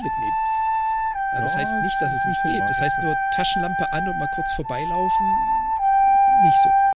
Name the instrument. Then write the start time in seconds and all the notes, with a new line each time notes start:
flute
0.00 A5
1.13 G5
4.63 A5
5.78 G5